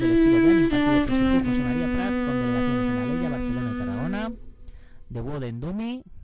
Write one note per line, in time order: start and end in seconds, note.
0.00 0.70 E4
0.70 1.06 D4
1.08 1.44 C4
1.44 4.33 B3